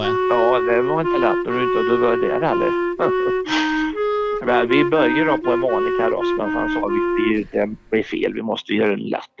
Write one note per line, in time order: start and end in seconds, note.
0.00 0.98 F#4
1.00 1.45 F4
1.45 2.43 F#4
2.48 2.96 F4
2.96 3.44 F#4
3.44 3.92 D#4
3.92 4.41 G#4
4.44 4.66 F#4
4.66 4.91 F4
4.91 5.40 D#4
5.41 5.65 F4
5.65 6.13 F#4
6.17 6.40 F4
6.40 6.84 D#4
6.84 7.33 F4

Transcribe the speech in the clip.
är? Ja, det var inte lätt när du inte du var där heller. vi började då på en vanlig kaross men han sa vi, vi det blir fel, vi måste göra den lätt.